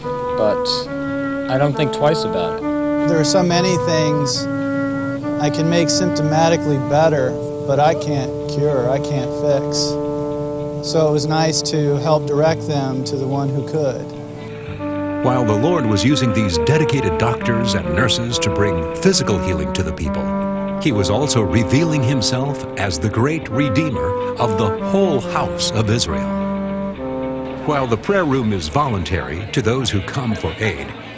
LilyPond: \new Staff \with { instrumentName = "bassoon" } { \time 4/4 \tempo 4 = 69 b4 cis'4 a4 d'4 | b4 cis'4 d'2 | d1~ | d1~ |
d4 d'4. c'8 ais8 a8 | g8 f8 e4 fis4 g4 | c2. c'8 b8 | a8 g8 f4 g4 c4 | }